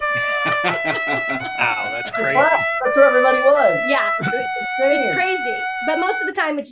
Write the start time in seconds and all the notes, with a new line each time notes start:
0.00 D5
0.69 E5
1.39 F#5
2.12 E5
2.84 D5
3.55 E5
4.22 F#5